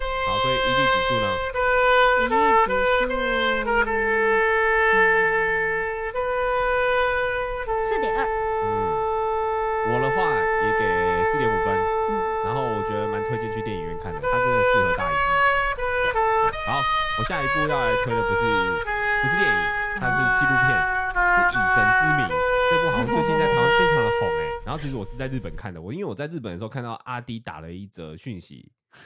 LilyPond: \new Staff \with { instrumentName = "oboe" } { \time 4/4 \tempo 4 = 78 c''2 b'4 a'8 b'8 | c''8. ais'16 a'2. | b'2 a'2~ | a'1~ |
a'2~ a'8 b'4 cis''8~ | cis''8 b'8 a'8 dis''4 cis''8 b'8 ais'8~ | ais'8 gis'4. fis'4. f'8 | fis'4 b'4 ais'2 | }